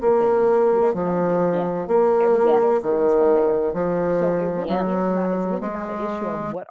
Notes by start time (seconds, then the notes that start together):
0.00 A#3
0.94 F3
1.87 A#3
2.82 D#3
3.73 F3
4.67 F#3
5.60 G#3